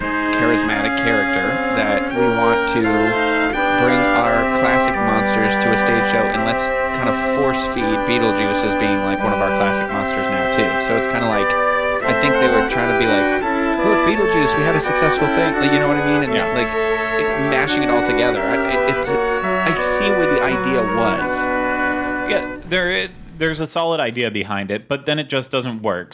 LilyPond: <<
  \new Staff \with { instrumentName = "trumpet" } { \time 4/4 \tempo 4 = 85 c''4 f''2 g''4 | f''4 g''8 f''8 e''4 d''4~ | d''4 e''2 g''4~ | g''2 e''2 |
d''4 e''8 fis''8 g''4 a''4~ | a''4 g''4 fis''4 e''4~ | e''4 fis''4 e''4 fis''8 e''8 | d''4 cis''4 b'2 | }
  \new Staff \with { instrumentName = "oboe" } { \time 4/4 gis'2. ais'4 | c''4 g'2.~ | g'1~ | g'4 b'4 c''2 |
d''4 c''4 b'4 a'8 d''8 | cis''4 d''8 a'4 b'8 cis''4~ | cis''4. b'8 ais'8 b'8 cis''4~ | cis''8 b'4 ais'8 fis'2 | }
  \new Staff \with { instrumentName = "cello" } { \time 4/4 dis'4 cis'2. | f'8 dis'8 d'4 c'4 b4~ | b4 c'2 d'4~ | d'4 g'2.~ |
g'4 c'4 g'8 fis'8 e'4 | a'8 g'8 fis'8 e'8 fis'8 gis'8 a'4~ | a'8 g'8 fis'4 g'4 fis'4~ | fis'4.~ fis'16 e'16 d'2 | }
  \new Staff \with { instrumentName = "bassoon" } { \time 4/4 gis4 cis'4 c'4 ais4 | a4 b4 c'4 g4~ | g4 c'2 b4~ | b4 g4 c'2 |
b4 a4 e'8 d'8 cis'8 b8 | a4 b8 cis'8 d'4 a4~ | a4 d'4 cis'8 b8 ais8 fis8 | b4 fis4 b,2 | }
>>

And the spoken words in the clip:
charismatic character that we want to bring our classic monsters to a stage show and let's kind of force feed beetlejuice as being like one of our classic monsters now too so it's kind of like i think they were trying to be like look beetlejuice we had a successful thing Like, you know what i mean and Yeah. like it, mashing it all together. I, it, it's I see where the idea was. Yeah, there there's a solid idea behind it, but then it just doesn't work.